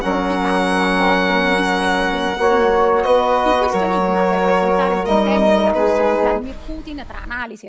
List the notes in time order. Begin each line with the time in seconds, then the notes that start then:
0.00 F#3 C#4 A#4 F#5
2.38 A#3 F#4 C#5
3.02 B3 B4 D#5
3.72 F#3 A#4 C#5
5.05 G3 D#4 D#5
5.73 G#3 G#4 B4